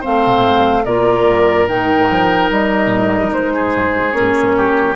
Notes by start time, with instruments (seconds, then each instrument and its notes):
0.00 bassoon A3, clarinet C4, oboe C5, flute F5
0.84 bassoon A#3, clarinet F4, oboe A#4, flute D5
1.67 bassoon D#3, clarinet D#4, flute G5
2.09 bassoon F3
2.50 bassoon G3, flute D#5
3.32 bassoon G#3, flute C5
3.54 oboe G#4
4.11 bassoon A#3, clarinet C#4, flute C#5
4.56 oboe G4